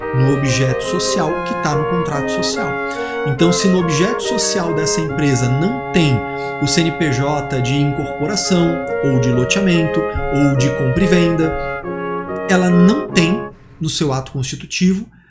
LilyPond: <<
  \new Staff \with { instrumentName = "trumpet" } { \time 4/4 \tempo 4 = 142 dis''2. gis''4 | cis''4 dis''4 f''4 fis''4 | f''8 dis''8 cis''4 dis''8 cis''8 c''4 | f''1~ |
f''1~ | f''2 dis''2 | f''4 dis''2 f''4 | cis''4 dis''2 cis''4 | }
  \new Staff \with { instrumentName = "horn" } { \time 4/4 ais'4 c''2. | ais'4 gis'2 ais'4 | c''4 ais'2 gis'4~ | gis'1~ |
gis'1 | cis''2. c''4 | cis''2 c''4 cis''4 | gis'4 ais'4 gis'8 fis'8 f'4 | }
  \new Staff \with { instrumentName = "trombone" } { \time 4/4 g'2 c'4 f'4~ | f'4 dis'4 cis'2 | c'4 f'4 dis'2 | cis'1~ |
cis'1 | gis'4 ais'2 gis'4~ | gis'4 ais'4 gis'2 | cis'2 c'4 gis4 | }
  \new Staff \with { instrumentName = "tuba" } { \time 4/4 dis'8 cis'8 c'8 ais8 gis8 g8 f4 | ais4 c'4 cis'4 ais4 | a4 ais8 gis8 g4 gis4 | cis1~ |
cis2. cis'4~ | cis'8 c'8 ais8 gis8 fis4 gis4 | cis4 fis4 gis4 cis4 | f4 fis4 gis4 cis4 | }
>>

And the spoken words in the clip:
No objeto social que está no contrato social. Então, se no objeto social dessa empresa não tem o CNPJ de incorporação, ou de loteamento, ou de compra e venda, ela não tem no seu ato constitutivo